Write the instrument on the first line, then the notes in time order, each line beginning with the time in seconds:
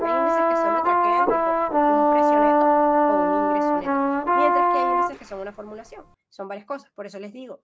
trombone
0.00 E4
0.84 F4
1.29 E4
1.71 D4
3.84 C#4
4.26 F4